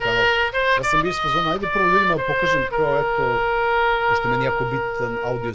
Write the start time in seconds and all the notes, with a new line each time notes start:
0.00 A#4
0.53 C5
0.82 D5
1.04 D#5
1.62 D5
2.17 C5
2.71 A#4